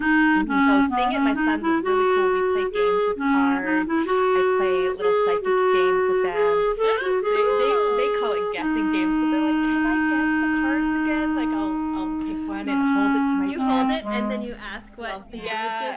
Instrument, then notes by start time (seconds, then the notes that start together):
clarinet
0.00 D#4
0.46 C#4
0.89 B3
1.12 C#4
1.34 D#4
1.60 E4
1.82 F#4
2.71 G#4
3.16 C#4
3.62 D#4
3.86 E4
4.05 F#4
4.97 G#4
5.41 F#4
6.31 G#4
6.76 A4
7.01 F#4
7.21 G#4
8.57 D#4
12.63 C#4
13.54 C4
14.00 G#3